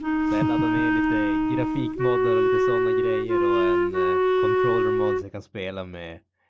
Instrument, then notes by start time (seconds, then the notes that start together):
clarinet
0.00 D#4
1.95 F#4
3.26 F4
3.90 F#4